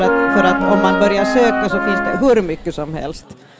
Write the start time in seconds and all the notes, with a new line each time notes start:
0.00 A#3 C#4 F4 C#5
0.30 G#3
0.57 F#3 A#4 D#5
1.13 G#3 C4 G#4
1.41 F#4
1.67 C#3 G#3 F4 C#5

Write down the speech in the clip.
att, för att om man börjar söka så finns det hur mycket som helst.